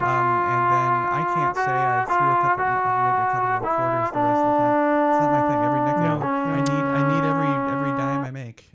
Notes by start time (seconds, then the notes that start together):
0.00 F4
1.55 F#4
2.09 F4
2.57 F#4
3.63 E4
4.13 D4
6.21 C#4